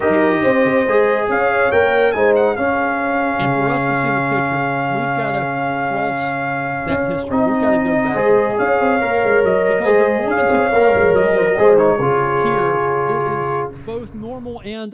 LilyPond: <<
  \new Staff \with { instrumentName = "trumpet" } { \time 4/4 \tempo 4 = 140 dis''2. f''4 | g''4 gis''8 fis''8 f''2~ | f''1~ | f''1~ |
f''4 dis''2. | f''2 dis''2 | f''2 dis''4. cis''8~ | cis''1 | }
  \new Staff \with { instrumentName = "horn" } { \time 4/4 ais'4 c''2 cis''4~ | cis''4 c''4 gis'2~ | gis'1~ | gis'1~ |
gis'2. c''4 | cis''2. c''4 | cis''2~ cis''8 c''16 ais'16 c''4 | gis'1 | }
  \new Staff \with { instrumentName = "trombone" } { \time 4/4 g'2 gis'2 | ais'4 dis'4 cis'2~ | cis'1~ | cis'1~ |
cis'4 dis'2 gis'4~ | gis'4 ais'2 gis'4~ | gis'4 ais'2 gis'8 dis'8 | f'1 | }
  \new Staff \with { instrumentName = "tuba" } { \time 4/4 dis'4 c'4 gis4 cis'4 | ais4 gis4 cis'2 | cis1~ | cis1 |
cis'4 c'2 gis4 | cis'8 c'8 ais8 gis8 fis4 gis4 | cis'8 c'8 ais8 gis8 fis4 gis4 | cis1 | }
>>